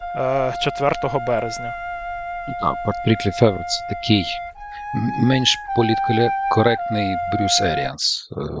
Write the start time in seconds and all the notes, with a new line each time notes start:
0.00 F5
4.54 G#5
5.67 G5
6.77 F5